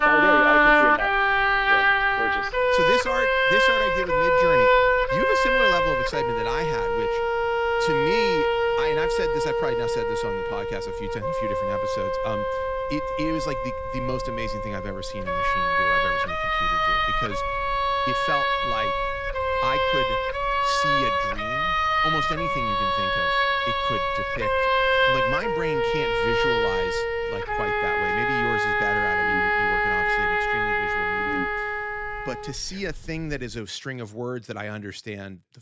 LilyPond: \new Staff \with { instrumentName = "oboe" } { \time 4/4 \tempo 4 = 59 d'4 g'4. b'8 c''4 | b'4 c''4 ais'2~ | ais'2. c''4~ | c''2. cis''4 |
dis''4 cis''2 c''4 | cis''4 dis''4 cis''2 | c''4 ais'2 gis'4~ | gis'1 | }